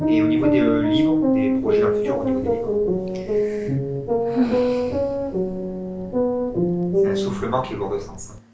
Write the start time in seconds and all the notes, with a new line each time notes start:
0.00 D#4
0.42 D4
0.83 D#4
1.21 C4
1.65 G#3
2.05 C#4
2.23 C4
2.45 A#3
2.65 G#3
2.86 F#3
3.27 G#3
3.67 C#3
4.07 A#3
4.50 B3
4.91 C#4
5.32 F#3
6.13 B3
6.55 F3
6.92 G3